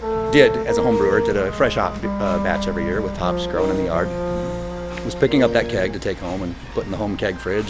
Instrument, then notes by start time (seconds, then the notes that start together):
bassoon
0.00 A3
0.66 A#3
1.34 G#3
2.01 G3
3.21 F3
3.54 D#3
3.90 F3
5.25 A#2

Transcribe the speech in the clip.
did as a home brewer did a fresh hop uh, batch every year with hops grown in the yard. Mm-hmm. Was picking up that keg to take home and put in the home keg fridge